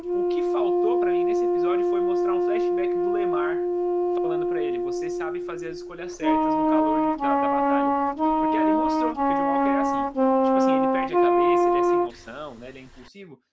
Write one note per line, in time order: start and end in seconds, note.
0.00 6.15 F4
6.18 7.16 D#4
7.16 8.14 C#4
8.15 9.12 D#4
9.12 10.10 C#4
10.11 11.10 C4
11.10 12.08 F4